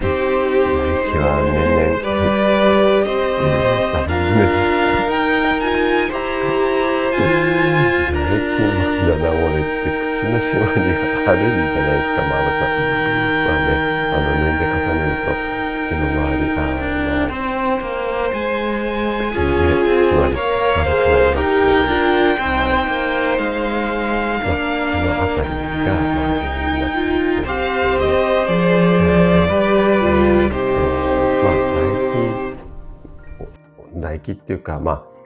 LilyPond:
<<
  \new Staff \with { instrumentName = "violin" } { \time 4/4 \tempo 4 = 59 c''2 d''4 dis''4 | f''4 g''8 gis''8 ais''4 gis''4 | ais''4 g''2.~ | g''1~ |
g''2 gis''2 | f''4 g''2 f''4~ | f''4 g''2 f''8 dis''8 | d''2 c''2 | }
  \new Staff \with { instrumentName = "violin" } { \time 4/4 g'4 c''4 b'4 c''4 | ais'2 c''2 | ais'1~ | ais'1~ |
ais'4 c''2 gis'4 | cis''8 c''8 ais'4 c''2 | ais'2. c''4~ | c''4 b'4 g'2 | }
  \new Staff \with { instrumentName = "viola" } { \time 4/4 dis'2 g'2 | f'4 dis'8 f'8 g'4 f'4~ | f'4 dis'2.~ | dis'1~ |
dis'2. f'4 | ais'8 gis'8 g'8 f'8 dis'2 | d'4 dis'4. f'8 g'4 | gis'4 g'8 f'8 dis'2 | }
  \new Staff \with { instrumentName = "cello" } { \time 4/4 c'4 gis4 g4 c'4 | d'4 dis'4 e'4 f'4 | d'4 dis'2. | dis2. dis'4~ |
dis'8 d'8 c'8 ais8 gis4 cis'8 c'8 | ais4 dis'8 d'8 c'8 ais8 gis4 | ais4 dis4 dis'4 c'4 | f4 g4 c2 | }
>>